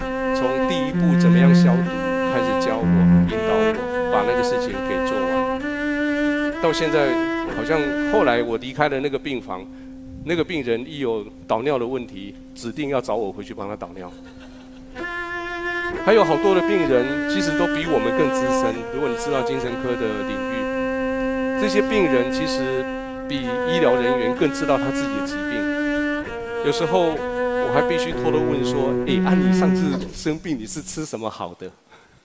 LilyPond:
\new Staff \with { instrumentName = "cello" } { \time 4/4 \tempo 4 = 64 c'4 f4 c'4 f,8 a8 | b4 c'4 d'4 e'4 | d'4 c'2.~ | c'1 |
f'4 e'4 d'4 c'4 | ais4 c'2.~ | c'4 b4 cis'4 d'4 | ais4 b4 b,4 fis4 | }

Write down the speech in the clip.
从第一步怎么样消毒开始教我、引导我，把那个事情给做完。到现在，好像后来我离开了那个病房，那个病人一有导尿的问题，指定要找我回去帮他导尿。还有好多的病人，其实都比我们更资深。如果你知道精神科的领域，这些病人其实比医疗人员更知道他自己的疾病。有时候我还必须偷偷问说：“哎，按你上次生病你是吃什么好的？”